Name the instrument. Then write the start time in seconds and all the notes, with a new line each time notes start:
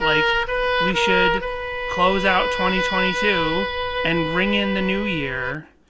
oboe
0.00 A#4
0.47 B4
0.93 A#4
1.40 B4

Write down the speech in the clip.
like we should close out 2022 and ring in the new year